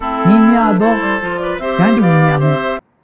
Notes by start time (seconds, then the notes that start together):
0.00 A3 C4 E4 A4
0.59 D4 B4
0.79 E4 A4 C5
1.00 G3
1.20 F3 F4
1.37 B4 D5
1.58 C4 G4 C5 E5
1.99 B3 D5 F5
2.39 C4 C5 E5